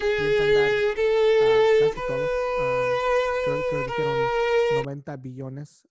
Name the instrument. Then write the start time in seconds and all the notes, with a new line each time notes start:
violin
0.00 G#4
0.96 A4
1.96 B4
3.87 A#4